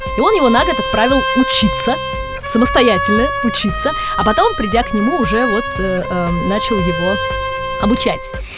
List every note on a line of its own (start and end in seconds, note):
0.00 2.40 C5
2.42 3.60 C#5
3.60 4.80 D#5
4.81 6.01 C#5
6.02 8.41 C5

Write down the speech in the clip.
И он его на год отправил учиться, самостоятельно учиться, а потом, придя к нему, уже вот э, э, начал его обучать.